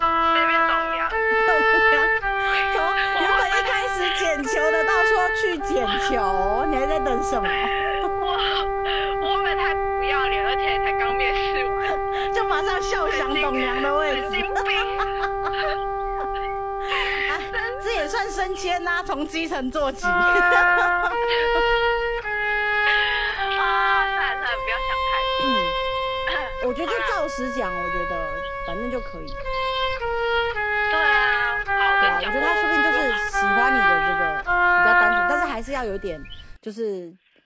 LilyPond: \new Staff \with { instrumentName = "oboe" } { \time 4/4 \tempo 4 = 54 e'4 a'4 g'2 | a'4 g'2.~ | g'1~ | g'1~ |
g'2 f'4 ais'4 | gis'4 g'4 c''2 | cis''2~ cis''8 c''8 ais'8 gis'8~ | gis'8 g'8 gis'4 g'4 f'4 | }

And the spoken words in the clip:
直接变董娘， 栋梁，从原本一开始捡球的到说去捡球，你还在等什么？我我会不会太不要脸，而且才刚面试完， 就马上笑想董娘的位置神经，病！哎，这也算升迁呐、从基层做起。啊，算了算了，不要想太多。嗯，我觉得就照实讲，我觉得反正就可以。对啊，好，跟你讲，我觉得他说不定就是喜欢你的这个比较单纯，但是还是要有一点，就是